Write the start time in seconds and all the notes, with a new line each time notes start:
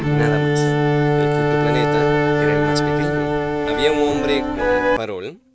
0.00 D3 D4 A4 F#5
3.62 D4
4.13 C4
4.56 B3 B4 G#5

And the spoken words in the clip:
nada más. El quinto planeta era el más pequeño. Había un hombre con un farol